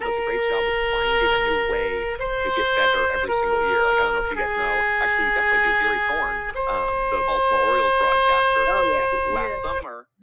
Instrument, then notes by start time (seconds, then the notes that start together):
oboe
0.00 A#4
2.19 C5
3.27 A#4
4.35 G#4
6.55 C5